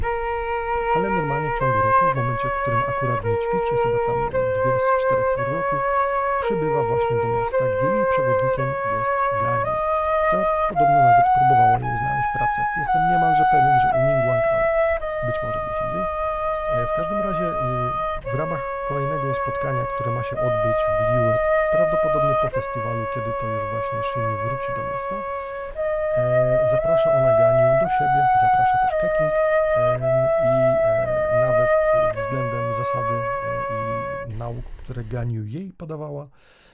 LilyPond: \new Staff \with { instrumentName = "flute" } { \time 4/4 \tempo 4 = 56 ais'4. c''8 cis''4 ais'4 | c''4 cis''4 ais'4 c''4 | cis''4 dis''4 f''8 fis''8 gis''4 | fis''4 e''4 dis''2~ |
dis''4 cis''2 dis''4~ | dis''4 cis''2. | dis''4 e''4 fis''4 dis''4 | e''4 dis''4 cis''2 | }